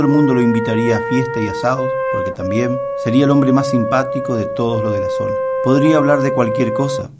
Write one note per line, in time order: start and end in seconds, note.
0.00 1.75 A#4
1.75 2.34 C5
2.37 4.70 C#5
4.70 7.05 C5